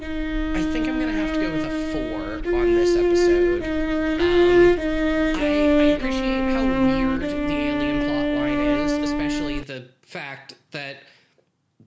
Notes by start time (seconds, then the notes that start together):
0.00 D#4
2.44 F4
3.61 D#4
4.19 F4
4.77 D#4
5.39 D4
5.99 C4
7.21 D4